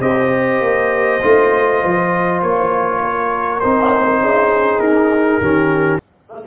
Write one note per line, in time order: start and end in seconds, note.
0.00 0.60 C4
0.00 1.20 G4
0.00 3.01 C5
0.00 2.41 D#5
0.60 1.20 A#3
1.22 1.83 A3
1.22 3.62 F4
1.83 2.42 F3
2.42 3.62 A#3
2.42 3.59 C#5
3.02 4.21 A#4
3.59 4.21 C4
3.59 5.42 D#4
3.59 4.79 C5
4.21 4.79 C#4
4.21 5.41 G#4
4.79 5.38 D#4
4.79 5.99 A#4
5.41 5.99 D#3
5.41 5.99 C#4
5.41 5.99 G4